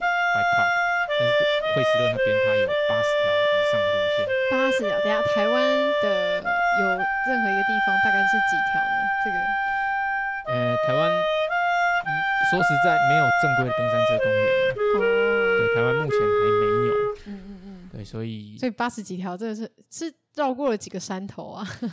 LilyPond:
\new Staff \with { instrumentName = "clarinet" } { \time 4/4 \tempo 4 = 112 f''2 d''4 dis''4 | c''4 d''2. | c''4 d''2. | f''4 g''2.~ |
g''2.~ g''8 dis''8~ | dis''4. f''4 g''4 f''8~ | f''4. dis''4 c''4 gis'8 | ais'2 gis'2 | }